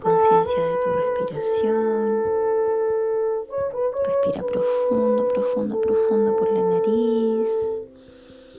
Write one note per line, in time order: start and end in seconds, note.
0.03 0.45 A4
0.45 1.33 B4
1.33 3.49 A4
3.49 3.70 C#5
3.73 3.92 B4
3.92 4.36 C#5
4.39 5.70 B4
5.70 7.88 A4